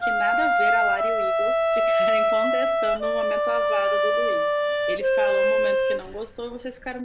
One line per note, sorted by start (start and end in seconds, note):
0.00 0.98 F5
0.98 2.98 E5
2.99 4.99 D5
5.00 6.00 C5